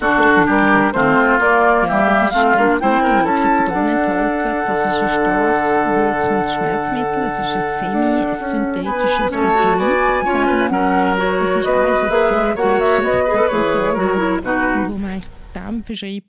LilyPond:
<<
  \new Staff \with { instrumentName = "flute" } { \time 4/4 \tempo 4 = 129 a'4 ais'4 c''4 d''4 | e''4 f''4 g''4 a''4 | fis''1~ | fis''1~ |
fis''2. gis''4 | a''4 gis''2 fis''4 | cis''4 dis''4 e''4 fis''8 e''8 | dis''4 cis''2 b'4 | }
  \new Staff \with { instrumentName = "oboe" } { \time 4/4 fis'4 g'4 f'2 | g'4 f'4 c''8 ais'8 a'4~ | a'1~ | a'1~ |
a'2. b'4 | cis''4 d''4 cis''8 b'8 ais'4~ | ais'4 b'2 cis''4~ | cis''8 b'4. ais'4 fis'4 | }
  \new Staff \with { instrumentName = "clarinet" } { \time 4/4 d'2 c'4 ais4~ | ais4 c'8 d'8 e'2 | d'1~ | d'1~ |
d'1 | cis'8 fis'4. f'4 cis'4 | fis'2 gis'4 fis'4~ | fis'8 gis'16 a'16 gis'4 fis'8 e'8 dis'4 | }
  \new Staff \with { instrumentName = "bassoon" } { \time 4/4 d4 g4 a4 ais4 | g4 a8 ais8 c'4 cis'4 | d'2 d2~ | d1~ |
d4 d'4 cis'4 b4 | a4 b4 cis'4 fis4~ | fis4 b4 ais8 gis8 ais4 | b4 e4 fis4 b,4 | }
>>